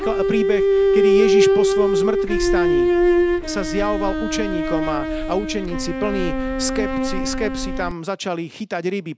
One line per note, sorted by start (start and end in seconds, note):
0.00 2.26 G4
2.28 3.41 F4
3.41 5.68 D#4
5.69 7.91 C4